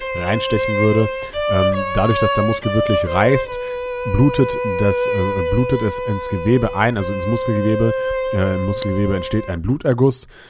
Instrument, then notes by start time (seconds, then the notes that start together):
violin
0.00 C5
1.33 D5
1.74 C#5
2.62 D5
3.06 C5
3.46 B4
6.97 C5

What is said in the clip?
reinstechen würde. Ähm, dadurch, dass der Muskel wirklich reißt, blutet das äh, blutet es ins Gewebe ein, also ins Muskelgewebe. Äh, Im Muskelgewebe entsteht ein Bluterguss